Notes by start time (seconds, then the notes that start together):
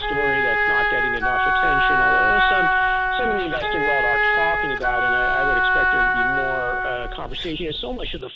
0.00 G#4
1.19 F#4
3.60 G#4
4.81 F#4